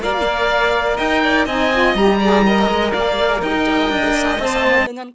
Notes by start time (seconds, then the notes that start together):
0.00 A#3 A#4 D5 F5
0.97 D#4 D#5 G5
1.23 D5
1.45 C4 D#4 D#5 G#5
1.72 F4
1.94 G3 G4 A#5
2.19 G#4 D5
2.45 A#4 D#5
2.68 G#3
2.92 A#3 D5 F5
3.41 D#4 D#5 G5
3.88 D4
4.39 C4 C5 A5